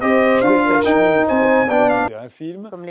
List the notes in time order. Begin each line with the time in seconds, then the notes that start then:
0.00 C4 G4 C5 D#5
0.40 D4 F4 F5
0.65 A#4
0.84 D#4 G5
1.27 C4 C5 G#5
1.67 B3 D4 D5 G5
1.89 F5